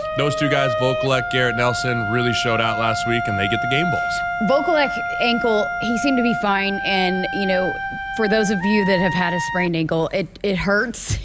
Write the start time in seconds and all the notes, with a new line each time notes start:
0.00 D#5
1.10 F5
6.46 G5
8.60 A#5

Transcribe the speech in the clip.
those two guys, Vokolek, Garrett Nelson, really showed out last week, and they get the game balls. Vokolek ankle, he seemed to be fine. And, you know, for those of you that have had a sprained ankle, it, it hurts.